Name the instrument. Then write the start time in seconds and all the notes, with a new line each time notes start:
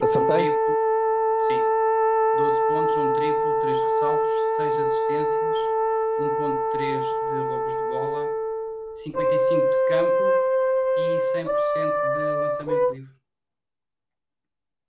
horn
0.01 A4
9.14 C5
11.45 D5
12.66 B4